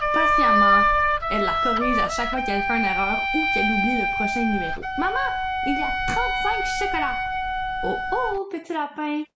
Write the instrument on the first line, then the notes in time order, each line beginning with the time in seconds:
oboe
0.00 D5
1.21 E5
1.80 D5
2.08 E5
2.36 G5
4.82 F#5